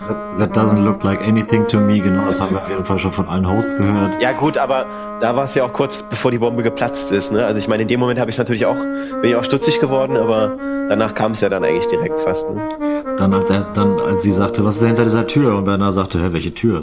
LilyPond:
\new Staff \with { instrumentName = "bassoon" } { \time 4/4 \tempo 4 = 122 gis4 g4 gis4 ais8 c'8 | cis'4 gis2 cis'4 | dis'4 gis2.~ | gis4 cis2.~ |
cis4. cis'4 c'4 ais8 | gis8 ais8 c'8 cis'4 gis4 ais8~ | ais8 dis4 dis'8 d'8 c'8 ais8 gis8 | ais4 ais,4 dis2 | }